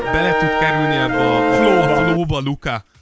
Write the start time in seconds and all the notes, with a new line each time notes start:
0.00 D#4 A#4 G5
1.08 A3 C5 F5